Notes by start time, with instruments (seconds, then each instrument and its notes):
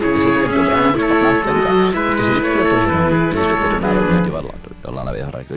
0.00 cello C#3, viola E4, trumpet G#4, oboe C#5
0.48 cello C#4, viola C#4, oboe E5
0.73 cello B3
0.93 cello A3, viola E4, oboe C#5
1.00 trumpet A4
1.42 cello G#3, viola F#4, oboe D#5
1.68 cello F#3
1.92 cello G#3, viola E4, trumpet B4, oboe E5
2.18 oboe D#5
2.41 cello A3, oboe C#5
2.63 trumpet A4
2.88 cello E3, oboe B4
3.10 trumpet G#4
3.33 cello A3, trumpet A4, oboe C#5
3.58 cello G#3
3.81 cello F#3, viola D4, trumpet G#4, oboe B4
4.06 cello F3